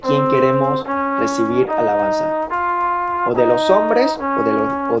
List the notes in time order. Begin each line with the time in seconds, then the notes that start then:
0.02 C4
0.85 C#4
1.67 D#4
2.50 F4
3.36 D#4
4.18 C#4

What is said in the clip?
quién queremos recibir alabanza o de los hombres o de, o